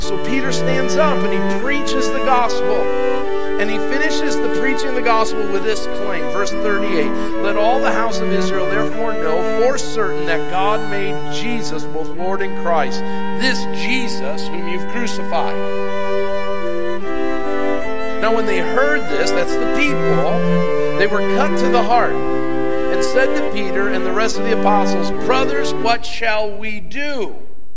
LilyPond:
<<
  \new Staff \with { instrumentName = "violin" } { \time 4/4 \tempo 4 = 74 d''2 cis''4 b'4 | a'2. d''4~ | d''4 cis''4 d''4 e''4 | fis''2. g''4~ |
g''2. d''4~ | d''4 e''2 f''4 | e''4 d''2 c''4~ | c''2 b'4 a'4 | }
  \new Staff \with { instrumentName = "violin" } { \time 4/4 a'2. g'4~ | g'4 fis'2. | e'2 fis'4 a'4~ | a'2. ais'4~ |
ais'2 b'2~ | b'4 g'4 a'4. g'8~ | g'8 c''4. b'4 g'4~ | g'4. fis'8 g'4. fis'8 | }
  \new Staff \with { instrumentName = "viola" } { \time 4/4 fis'2 e'4 d'4~ | d'1 | b4 a4. d'4 cis'8 | d'1~ |
d'2. g'4~ | g'8 f'8 e'8 d'8 c'4. d'8 | e'8 g'8 a'4 g'8 f'8 e'4~ | e'8 d'8 c'4 d'4 dis'8 d'16 c'16 | }
  \new Staff \with { instrumentName = "cello" } { \time 4/4 d8 e8 fis8 g8 a4 b8 c'8 | d'2~ d'8 cis'8 b4 | gis4 a4 fis8 d8 a4 | d2. g4~ |
g1~ | g4 c'8 b8 a4. b8 | c'8 e8 f8 d8 g4 c4 | c'8 ais8 a4 g4 c8 d8 | }
>>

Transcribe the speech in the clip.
So Peter stands up and he preaches the gospel. And he finishes the preaching of the gospel with this claim, verse 38 Let all the house of Israel therefore know for certain that God made Jesus both Lord and Christ, this Jesus whom you've crucified. Now, when they heard this, that's the people, they were cut to the heart and said to Peter and the rest of the apostles, Brothers, what shall we do?